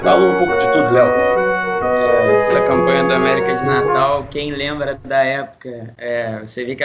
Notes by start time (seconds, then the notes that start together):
0.00 F#3 C#4 A#4 F#5
0.46 A#3 F#4 C#5
0.90 B3 B4 D#5
1.15 C#4
1.34 F#3 F#5
1.63 A#4
1.81 B3 B4 D#5
2.05 A#3
2.24 G#3 G#4
2.49 F#3
2.71 F3 C#5
3.14 F#3 A#4
3.39 F#4
3.61 C#3 G#4
3.87 F4